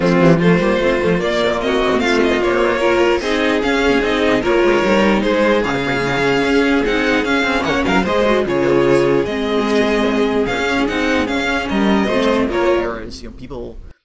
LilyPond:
<<
  \new Staff \with { instrumentName = "violin" } { \time 4/4 \tempo 4 = 149 f'4 c''2 d''4 | dis''4 f''8 dis''8 cis''2 | dis''4 f''4 dis''4 cis''4~ | cis''4 c''4 f''2~ |
f''4 fis''4 f''4 fis''8 f''8 | dis''4 cis''2 dis''4~ | dis''2 f''4 fis''4 | f''4 dis''2 cis''4 | }
  \new Staff \with { instrumentName = "violin" } { \time 4/4 c'4 f'2. | fis'4 f'2 ais'4 | gis'2. ais'4~ | ais'4 gis'2.~ |
gis'2. cis''8 ais'8 | c''4 gis'2.~ | gis'1~ | gis'4 ais'4 c''4 ais'4 | }
  \new Staff \with { instrumentName = "viola" } { \time 4/4 a8 g8 a8 ais8 c'8 a8 ais4 | c'2 ais4 f'4 | dis'4 cis'4 dis'4 f'4 | dis'2 cis'2~ |
cis'4 dis'4 cis'2 | gis'8 fis'8 f'2 c'4~ | c'2 cis'4 dis'4 | cis'2 c'4 f'4 | }
  \new Staff \with { instrumentName = "cello" } { \time 4/4 f8 e8 f8 g8 a8 f8 ais4~ | ais4 a4 ais2 | c'4 cis'4 c'4 ais8 gis8 | g4 gis4 cis2 |
cis'4 c'4 cis'8 c'8 ais8 fis8 | gis4 cis2 gis4~ | gis2 cis'4 c'4 | cis'4 g4 a4 ais4 | }
>>